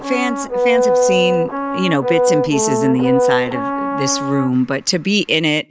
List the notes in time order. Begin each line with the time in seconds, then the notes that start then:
0.00 C#4
0.48 B3
1.50 C#4
2.00 B3
2.48 A3
3.00 B3
3.52 C#4